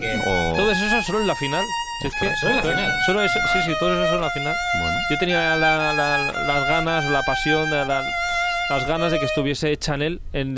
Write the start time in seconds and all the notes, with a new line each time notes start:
0.00 F#5
0.53 G#5
1.05 A#5
2.11 G#5
2.65 F#5
3.17 F5
3.67 D#5
4.22 F5
5.28 G5
5.79 G#5
6.33 F5
6.87 G5
7.89 F5
8.95 D#5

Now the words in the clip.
que- O... Todos esos solo en la final. Si es que. ¿Solo en la final? Solo eso, Sí, sí, todos esos son en la final. Bueno. Yo tenía la- la- las ganas, la pasión, la- la- las ganas de que estuviese Chanel en,